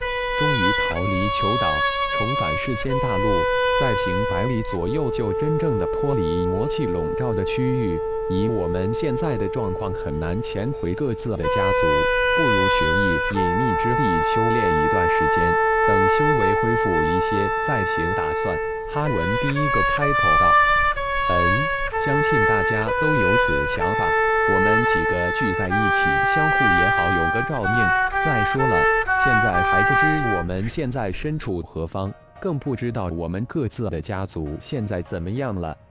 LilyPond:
\new Staff \with { instrumentName = "oboe" } { \time 4/4 \tempo 4 = 63 b'4 cis''2 b'4~ | b'4 a'2.~ | a'1 | b'2 a'2~ |
a'1 | b'8 cis''8 d''4 cis''4 a'4 | b'4 a'2 g'4~ | g'4 fis'8 g'8 a'8 fis'8 g'4 | }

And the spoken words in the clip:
终于逃离囚岛，重返世仙大陆，再行百里左右就真正的脱离魔气笼罩的区域。以我们现在的状况，很难潜回各自的家族，不如寻一隐秘之地修炼一段时间。等修为恢复一些再行打算。哈文第一个开口道：“嗯，相信大家都有此想法。我们几个聚在一起，相互也好有个照应。再说了，现在还不知我们现在身处何方，更不知道我们各自的家族现在怎么样了。